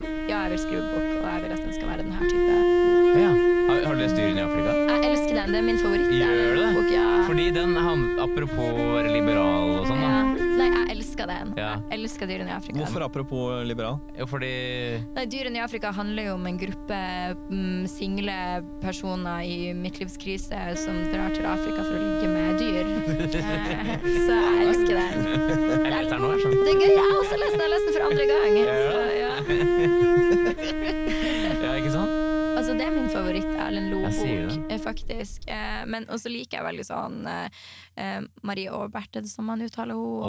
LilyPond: \new Staff \with { instrumentName = "viola" } { \time 4/4 \tempo 4 = 55 dis'2 f'4. dis'8 | d'4 f'2~ f'8. dis'16 | d'4 c'8 f'8 d'2~ | d'1~ |
d'2. dis'4~ | dis'2 f'4 dis'4 | g'4 gis'2 f'4 | dis'1 | }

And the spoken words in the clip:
Ja, jeg vil skrive bok, og jeg vil at den skal være denne type bok. ja. Har, har du lest Dyrene i Afrika? Jeg elsker den, det er min favoritt. Gjør du det? Ja. Fordi den, apropos å være liberal og sånn, da. Ja. Nei, jeg elsker den. Ja. Jeg elsker Dyrene i Afrika. Hvorfor apropos liberal? Jo, fordi Nei, Dyrene i Afrika handler jo om en gruppe mm, single personer i midtlivskrise som drar til Afrika for å ligge med dyr. Eh, så jeg elsker den. Jeg leser den nå, jeg. Det er gøy! Jeg har også lest den, jeg har lest den for andre gang. Så, ja. Ja, ikke sant? Altså, det er min favoritt Erlend Loe-bok, eh, faktisk. Eh, Men også liker jeg veldig sånn eh, Marie Aabert, er som man uttaler henne?